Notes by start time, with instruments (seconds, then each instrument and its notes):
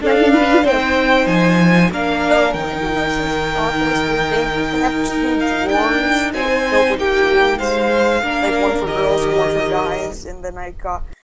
0.00 cello D4, viola D4, violin A4 F5
0.33 violin B4
0.64 cello C4, viola D#4, violin C5 G5
1.26 cello F3, violin G#5
1.90 cello A#3, viola D4, violin A#4 F5
2.53 cello D#3, viola D#4, violin G5
5.07 cello D#4
5.40 violin F5
5.68 cello D4, violin G5
6.33 cello C4, violin C5 G#5
6.96 cello A#3, violin G4 G5
7.58 cello G#3, violin C5 F5
8.22 cello A#3, viola D4, violin A#4
8.82 cello D#3, viola G4, violin D#5